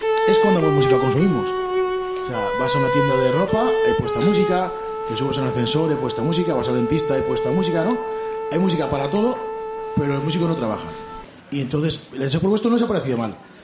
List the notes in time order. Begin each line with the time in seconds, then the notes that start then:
0.01 A4
0.59 G4
1.19 F#4
2.32 B4
3.47 A4
4.03 G#4
4.60 A4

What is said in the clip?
es cuando más música consumimos. O sea, vas a una tienda de ropa, hay puesta música, te subes a un ascensor, hay puesta música, vas al dentista, hay puesta música, ¿no? Hay música para todo, pero los músicos no trabajan. Y entonces, les he propuesto, no les ha parecido mal.